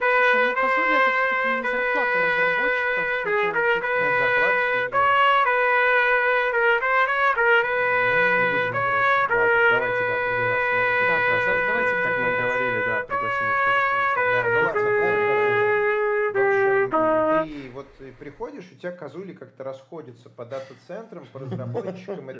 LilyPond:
\new Staff \with { instrumentName = "trumpet" } { \time 4/4 \tempo 4 = 110 b'4 c''2 b'4~ | b'2 gis'8 ais'8 b'4~ | b'4 cis''4 b'2 | ais'8 c''8 cis''8 ais'8 b'2 |
cis''4 ais'4 b'2~ | b'1 | cis''2 b'8 ais'8 gis'4~ | gis'2 g'4 dis'4 | }